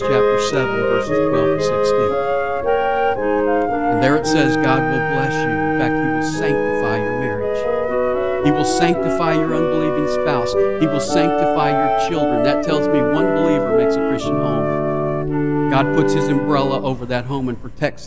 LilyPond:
<<
  \new Staff \with { instrumentName = "flute" } { \time 4/4 \tempo 4 = 114 dis''1 | f''4 g''4 gis''8 f''4. | g''1 | gis''2 dis''4. e''8 |
fis''4 e''4 d''2~ | d''8 e''8 fis''4 g''4 fis''8 e''8 | d''4 e''2 d''4~ | d''4 a'4 b'2 | }
  \new Staff \with { instrumentName = "horn" } { \time 4/4 c''4 ais'8 c''8 cis''4 c''4 | cis''2 c''4 ais'4~ | ais'1 | b'1~ |
b'4. ais'8 b'2~ | b'8 cis''8 d''4 e''4 d''4 | a'4 b'4 a'8 e'8 fis'4~ | fis'2 g'2 | }
  \new Staff \with { instrumentName = "clarinet" } { \time 4/4 gis'4 ais'4 gis'8 g'8 gis'4~ | gis'4 ais'4 dis'4 d'4 | dis'1~ | dis'2 gis'4 fis'4~ |
fis'4 cis'8 fis'2~ fis'8 | g'4 a'2. | d'2 cis'4 a4~ | a4 d'2. | }
  \new Staff \with { instrumentName = "tuba" } { \time 4/4 gis4 g4 dis4 gis4 | cis'4 ais4 gis4 ais4 | dis1 | gis2~ gis8 ais8 b8 cis'8 |
dis'8 e'8 fis'4 b2 | g4 d'4 cis'4 d'4 | fis4 g4 a4 d4~ | d2 g2 | }
>>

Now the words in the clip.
chapter 7, verses 12 to 16. And there it says, God will bless you. In fact, He will sanctify your marriage. He will sanctify your unbelieving spouse. He will sanctify your children. That tells me one believer makes a Christian home. God puts His umbrella over that home and protects